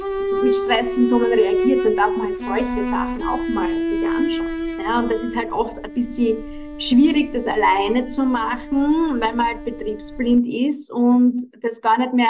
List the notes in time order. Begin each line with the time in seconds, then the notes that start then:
0.00 G4
0.79 F#4
2.39 B3
3.19 E4
5.59 D4